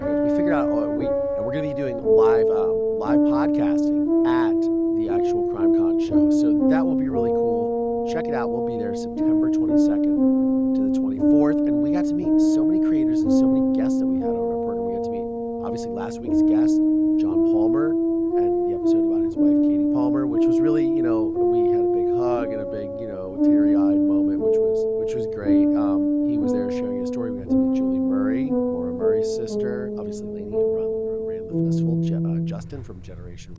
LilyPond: \new Staff \with { instrumentName = "tuba" } { \time 4/4 \tempo 4 = 59 d'4 cis'4 a4 d'4 | e'4 f'8 e'8 d'8 c'8 ais4~ | ais4 dis'8 d'8 c'4 d'4 | dis'4 c'4 ais2 |
dis'4 e'4 f'8 e'8 d'4 | e'4 f'4 cis'4 d'4 | a4 d'4 b4 c'4 | b8 a8 gis4 a4 e4 | }